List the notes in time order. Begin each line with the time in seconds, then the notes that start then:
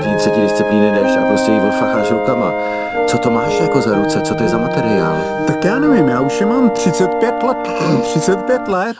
0.00 D#4 C5 G#5
0.07 G#3
1.00 C4 G5
1.95 G#3 F5
2.92 A#3 D4 A#4
3.45 G#3
3.89 D#3 D#4 G5
4.41 F3
4.89 G3
5.35 D#3
5.83 A#3 D4 F5